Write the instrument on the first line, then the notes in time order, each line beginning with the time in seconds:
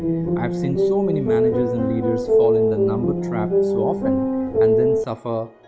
tuba
0.00 E3
0.26 F3
0.74 G3
1.25 A3
1.51 B3
1.77 C4
2.01 B3
2.27 A3
2.75 G3
3.02 F3
3.50 G3
4.01 C4
4.54 A3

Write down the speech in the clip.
I have seen so many managers and leaders fall in the number trap so often and then suffer